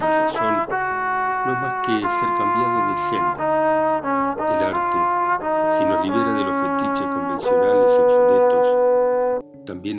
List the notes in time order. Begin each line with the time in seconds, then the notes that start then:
0.00 D#4
0.34 E4
0.70 F#4
2.02 F4
3.38 D#4
4.02 C#4
4.39 D#4
4.72 F4
5.40 D#4
6.07 C#4
7.43 B3